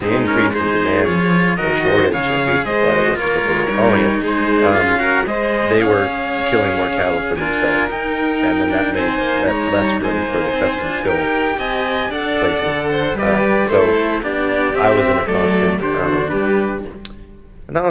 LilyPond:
<<
  \new Staff \with { instrumentName = "trumpet" } { \time 4/4 \tempo 4 = 114 gis'8 ais'8 c''4 cis''4 dis''4 | f''4 dis''4 cis''2 | c''4 f''4 dis''4 f''4~ | f''2 gis''4 g''4~ |
g''4 gis''4 ais''4 gis''4~ | gis''4 g''4 gis''4 fis''4~ | fis''4 d''4 c''4 d''4 | e''4 d''4 c''4 b'4 | }
  \new Staff \with { instrumentName = "violin" } { \time 4/4 dis'4 gis'2 ais'8 c''8 | cis''4 c''4 ais'2 | gis'4. ais'8 c''4 cis''4~ | cis''2 ais'2~ |
ais'4 c''4 cis''4 c''4~ | c''4 ais'4 dis''4 d''4~ | d''8 c''8 b'4 a'4 g'4~ | g'4 a'4 g'8 fis'8 g'4 | }
  \new Staff \with { instrumentName = "cello" } { \time 4/4 c'8 cis'8 dis'4 f'4 fis'4 | gis'4. fis'8 f'4 dis'4~ | dis'4 f'8 fis'8 gis'2~ | gis'2 f'4 dis'4~ |
dis'1~ | dis'8 f'8 g'2 a'4~ | a'4 g'4 e'4 d'4 | c'4 a4 d'2 | }
  \new Staff \with { instrumentName = "cello" } { \time 4/4 gis2 f4 dis4 | cis4 gis4 ais8 gis8 g4 | gis4 cis'4 gis4 cis'4~ | cis'2 d'4 dis'4~ |
dis'8 d'8 c'8 ais8 gis8 g8 gis8 ais8 | c'8 d'8 dis'4 c'4 d'4 | d4 g4 a4 b4 | c'4 fis4 d4 g4 | }
>>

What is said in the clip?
the increase in demand or shortage of beef supply, I guess is what they were calling it, um, they were killing more cattle for themselves, and then that made left less room for the custom kill places. Uh, so I was in a constant, um, not